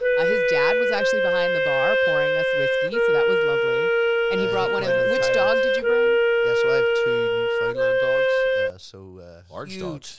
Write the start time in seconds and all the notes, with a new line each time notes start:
0.00 B4
0.97 C5
2.92 A#4
4.84 C5
5.82 A#4
7.74 C5